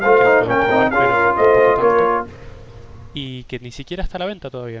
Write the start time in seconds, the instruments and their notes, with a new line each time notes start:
0.00 tuba A3, trombone F4, horn C5, trumpet F5
0.24 trombone D#4
0.46 tuba A#3, trombone C#4, horn A#4, trumpet G5
0.70 tuba C4, trombone D#4
0.90 tuba C#4, trombone F4, horn G#4, trumpet F5
1.13 horn A#4
1.36 tuba A3, horn C5, trumpet D#5
1.79 tuba A#3, horn A#4, trumpet C#5